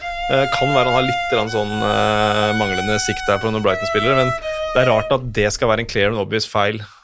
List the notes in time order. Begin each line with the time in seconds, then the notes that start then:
0.00 F5
1.46 F#5
3.68 E5
4.41 D#5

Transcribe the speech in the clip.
Uh, kan være han har litt sånn uh, manglende sikt der på noen Brighton-spillere, men det er rart at det skal være en clear and obvious feil